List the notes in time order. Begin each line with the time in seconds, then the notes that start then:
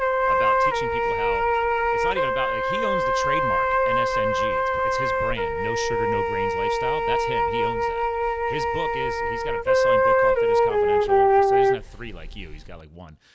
0.00 C5
0.70 A#4
2.14 C5
5.36 A#4
9.66 C5
10.35 A#4
10.70 G#4
11.07 G4